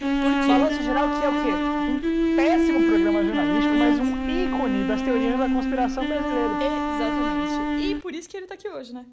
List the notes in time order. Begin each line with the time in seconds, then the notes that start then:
0.01 C#4
0.68 D4
2.02 E4
3.32 D4
3.99 C4
6.00 D4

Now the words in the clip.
Por quê? Balanço Geral que é o quê? Um péssimo programa jornalístico, Exato. mas um ícone das teorias da conspiração brasileira. Exatamente. E por isso que ele tá aqui hoje, né?